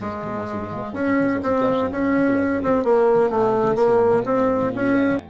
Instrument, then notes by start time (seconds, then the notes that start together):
bassoon
0.00 G#3
0.93 C#4
1.43 C4
1.91 C#4
2.62 C4
2.83 A#3
3.29 A3
3.75 A#3
4.25 C4
4.75 C#4